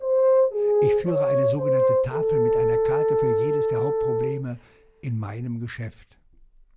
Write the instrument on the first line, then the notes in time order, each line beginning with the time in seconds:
horn
0.00 C5
0.51 G#4
1.04 C#5
1.57 C5
2.11 A4